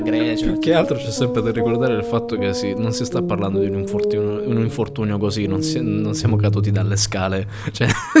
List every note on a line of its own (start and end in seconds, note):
0.00 0.78 D#4
0.79 1.15 C#4
1.15 1.54 B3
1.56 2.34 A#3
2.35 3.10 B3
3.10 3.49 F3
3.51 3.88 G3
3.88 4.64 G#3
4.64 5.42 C#3
5.42 6.21 D#3
6.21 6.98 G#2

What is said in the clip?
Grecia. Più che altro c'è sempre da ricordare il fatto che sì, non si sta parlando di un infortunio, un infortunio così, non, si- non siamo caduti dalle scale, cioè